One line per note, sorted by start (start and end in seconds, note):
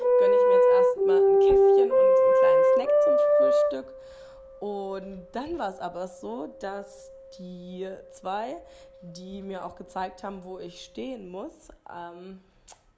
0.00 0.94 B4
0.96 1.89 G4
1.89 2.83 C5
2.84 3.75 D5
3.75 11.25 C5